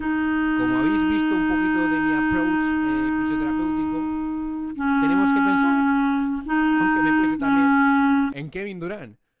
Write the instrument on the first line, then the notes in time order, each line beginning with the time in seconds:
clarinet
0.00 D#4
4.75 C#4
6.45 D#4
7.37 C#4